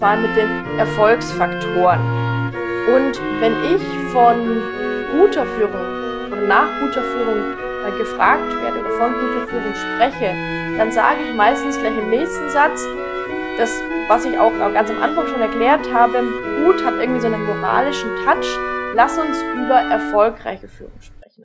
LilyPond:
<<
  \new Staff \with { instrumentName = "oboe" } { \time 4/4 \tempo 4 = 95 a'4 ais'4 c''4 ais'4 | cis''4 c''4 cis''2~ | cis''4 dis''4 e''2 | dis''4 e''4 cis''4 fis''4 |
gis''4 fis''2~ fis''8 e''8 | dis''8 e''8 fis''4 gis''8 fis''8 e''4~ | e''4 dis''4 e''4 cis''4~ | cis''4 d''4 e''4 fis''4 | }
  \new Staff \with { instrumentName = "trumpet" } { \time 4/4 f'1 | ais'4 fis'4 gis'4 fis'4~ | fis'2 gis'4 fis'4~ | fis'4 e'2 a'4 |
b'2 cis''4 b'16 ais'8. | b'1 | cis''4 b'2. | ais'4 b'4 a'2 | }
  \new Staff \with { instrumentName = "viola" } { \time 4/4 c'4 ais4. a8 cis'4 | f'4 dis'4 cis'8 b8 ais8 b8 | cis'8 ais8 b2 cis'4 | b2 a8 b8 cis'8 dis'8 |
e'4. dis'8 cis'4 fis'4~ | fis'2 e'4. dis'8 | cis'4 fis'4 e'4 gis'4 | fis'2 e'4 d'4 | }
  \new Staff \with { instrumentName = "tuba" } { \time 4/4 f4 d8 dis8 f4 ais,4 | ais4 dis4 f4 fis8 gis8 | ais8 fis8 b8 ais8 gis4 ais4 | b4 gis4 a4 fis4 |
e4 b4 ais4 fis4 | b8 cis'8 dis'4 e'4 gis4 | ais4 b4 gis4 e4 | fis4 b4 cis'4 d'4 | }
>>